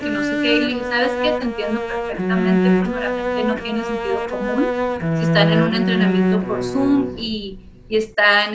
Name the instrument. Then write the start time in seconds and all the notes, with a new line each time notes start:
cello
0.00 D4
0.70 B3
1.42 A#3
2.18 F#3
2.85 B3
3.58 A#3
4.29 B3
5.01 E3
5.70 F#3
6.43 B2